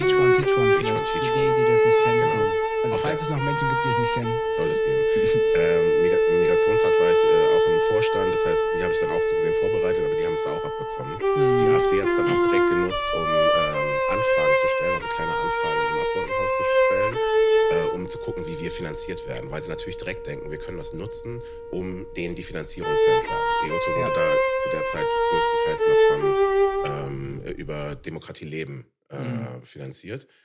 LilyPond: \new Staff \with { instrumentName = "violin" } { \time 4/4 \tempo 4 = 71 fis'8 g'8 a'2. | ais'4 a'2.~ | a'1~ | a'4~ a'16 g'4 f'4 d''8.~ |
d''16 c''4. ais'4. c''8.~ | c''16 a'4 ais'2~ ais'8.~ | ais'2. a'8 ais'8 | c''4. ais'4 a'8 g'4 | }